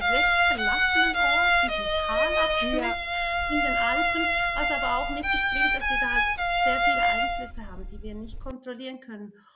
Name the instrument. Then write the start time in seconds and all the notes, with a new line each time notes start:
violin
0.00 F5
0.57 F#5
1.13 F5
1.68 D#5
2.82 F5
5.22 G5
5.80 G#5
6.37 F5